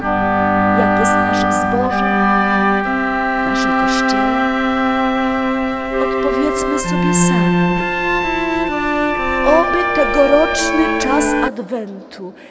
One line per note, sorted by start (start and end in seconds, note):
0.00 1.89 G2
0.00 2.84 B3
0.00 1.89 D4
0.00 1.88 G4
1.89 2.84 G3
1.89 5.88 G4
1.89 2.83 D5
2.84 6.82 C4
2.84 5.89 C4
2.84 6.82 E5
5.90 6.82 G4
5.90 8.71 C5
6.82 7.77 F3
6.82 10.56 F4
6.82 9.62 A5
7.79 8.23 F4
8.23 8.67 E4
8.67 9.14 D4
8.67 10.57 D5
9.17 9.64 C4
9.62 10.56 A#3
9.62 11.48 G5
10.56 11.48 A3
10.56 11.03 E4
10.56 11.04 C#5
11.04 11.48 D4
11.04 11.48 B4